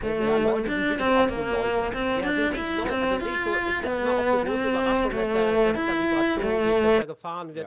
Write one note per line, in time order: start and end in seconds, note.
0.02 0.66 A3
0.67 0.99 D4
0.99 1.29 C4
1.29 1.92 A#3
1.93 2.23 C4
2.23 2.54 D4
2.55 2.87 E4
2.88 3.20 C4
3.20 3.83 F4
3.83 4.46 B3
4.46 5.10 C4
5.12 5.74 A3
5.74 6.38 E4
6.42 7.02 A3